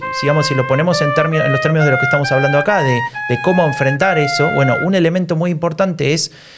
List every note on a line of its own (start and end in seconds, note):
0.00 0.89 C5
0.90 1.31 D5
1.31 1.76 D#5
1.78 2.22 F5
2.22 2.67 G5
2.67 3.12 A#5
3.13 3.99 G#5
3.99 4.88 F5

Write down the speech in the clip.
digamos, si lo ponemos en, términos, en los términos de lo que estamos hablando acá, de, de cómo enfrentar eso, bueno, un elemento muy importante es